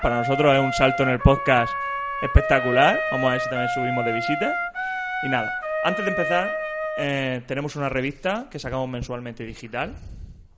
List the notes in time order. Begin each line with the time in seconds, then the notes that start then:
0.00 F5
1.19 C#5
2.35 D#5
3.55 F5
4.74 F#5
5.61 D#5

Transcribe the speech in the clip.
Para nosotros es un salto en el podcast espectacular. Vamos a ver si también subimos de visita. Y nada, antes de empezar, eh, tenemos una revista que sacamos mensualmente digital.